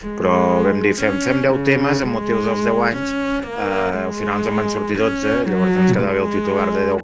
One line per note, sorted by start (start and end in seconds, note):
0.02 0.97 G#3
0.97 1.48 C#4
1.51 2.02 C#3
2.03 2.92 G#3
2.92 3.43 C#4
3.43 3.93 A#3
3.93 4.95 G#3
4.97 5.45 C#4
5.45 5.96 F#3
5.96 6.98 G#3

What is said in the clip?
però vam dir, fem, fem 10 temes amb motius dels 10 anys Uh, al final ens en van sortir 12, llavors ens quedava el titular de 10